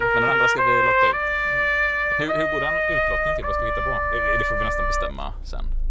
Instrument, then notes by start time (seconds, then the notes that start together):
trumpet
0.00 A#4
0.57 C5
1.13 D5
2.27 D#5
3.42 D5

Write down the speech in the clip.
Men den andra ska vi lotta ut. Hur, hur går den utlottningen till? Vad ska vi hitta på? Det, det får vi nästan bestämma sen.